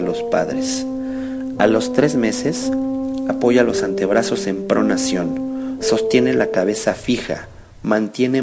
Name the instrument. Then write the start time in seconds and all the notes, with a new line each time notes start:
tuba
0.00 A#3
0.50 C4
1.56 B3
2.60 C4
3.69 G3
4.72 C4
5.79 A3